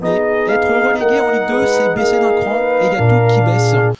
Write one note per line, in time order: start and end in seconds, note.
0.00 0.98 B3
0.00 2.97 D#4
0.00 0.99 G#4
0.00 0.48 D#5
0.48 0.97 F5
0.99 1.47 A#3
0.99 1.49 A#4
0.99 1.96 F#5
1.47 1.97 G#3
1.47 1.95 B4
1.95 2.96 A#3
1.95 2.45 G#4
1.95 3.93 F5
2.48 2.96 B4
2.96 3.95 A#2
2.96 3.95 D4
2.96 3.45 A#4
3.46 3.95 G#4